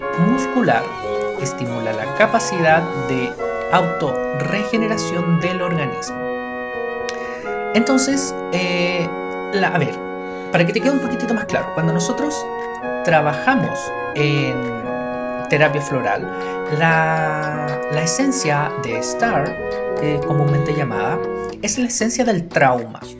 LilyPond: <<
  \new Staff \with { instrumentName = "trumpet" } { \time 4/4 \tempo 4 = 89 cis''4 fis''2 gis''4 | fis''4 e''4 dis''4 cis''4~ | cis''4 dis''2 f''4 | fis''1 |
gis''4 ais''2 gis''4~ | gis''4 fis''4 gis''2 | fis''2 dis''4 cis''4 | dis''2 cis''2 | }
  \new Staff \with { instrumentName = "horn" } { \time 4/4 gis'4 ais'8 c''8 cis''4. b'8 | ais'4 cis''4 b'2 | ais'4 b'2. | ais'1 |
cis''2~ cis''8 ais'8 dis''4 | cis''8 b'8 ais'4 dis''4 cis''8 b'8 | ais'4 cis''4 b'4 ais'8 gis'8 | fis'4 gis'2 fis'4 | }
  \new Staff \with { instrumentName = "trombone" } { \time 4/4 f'4 fis'4 cis'8 dis'8 f'4 | cis'4 fis'2 gis'4 | fis'2. gis'4 | cis'1 |
gis'4 fis'2. | f'4 fis'2 f'4 | cis'4 fis'2~ fis'8 e'8 | dis'8 cis'8 b2 ais4 | }
  \new Staff \with { instrumentName = "tuba" } { \time 4/4 cis'8 c'8 ais8 gis8 fis4 cis4 | fis4 ais4 b4 e4 | fis4 b4 ais4 gis4 | fis1 |
f4 fis8 gis8 ais4 b4 | cis'4 dis'8 cis'8 b4 cis'4 | fis4 ais4 b4 fis4 | b8 ais8 gis8 fis8 e4 fis4 | }
>>